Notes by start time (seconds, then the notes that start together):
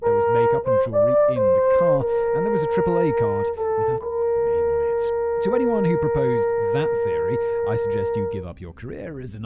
0.01 A#4
0.65 C5
0.92 D5
1.35 C5
2.00 A#4
3.57 A4
4.02 A#4